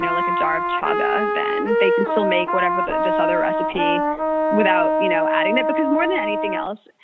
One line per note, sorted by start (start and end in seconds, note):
0.00 0.83 F4
0.84 1.66 G#4
1.66 2.06 A#4
2.06 2.47 D#4
2.47 2.88 F4
2.90 3.73 D#4
3.76 4.17 D4
4.17 6.67 D#4